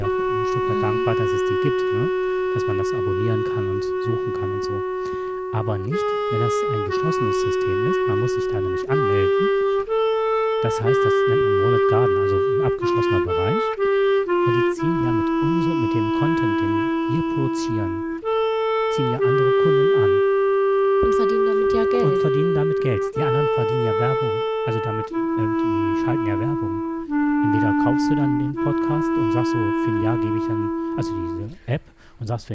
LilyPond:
\new Staff \with { instrumentName = "clarinet" } { \time 4/4 \tempo 4 = 61 fis'1~ | fis'2 gis'4 fis'4~ | fis'4 g'4 a'4 g'4~ | g'4 f'8 a'8 g'8 f'8 e'4~ |
e'2~ e'8 a'4 g'8~ | g'2.~ g'8 a'8~ | a'4. e'2 d'8~ | d'4 e'2. | }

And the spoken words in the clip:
ja auch ein Stück weit mhm. dankbar, dass es die gibt, ne? dass man das abonnieren kann und suchen kann und so. Aber nicht, wenn das ein geschlossenes System ist. Man muss sich da nämlich anmelden. Das heißt, das nennt man Wallet Garden, also ein abgeschlossener Bereich. Und die ziehen ja mit unserem, mit dem Content, den wir produzieren, ziehen ja andere Kunden an. Und verdienen damit ja Geld. Und verdienen damit Geld. Die anderen verdienen ja Werbung. Also damit, äh, die schalten ja Werbung entweder kaufst du dann den Podcast und sagst so, für ein Jahr gebe ich dann, also diese App, und sagst, für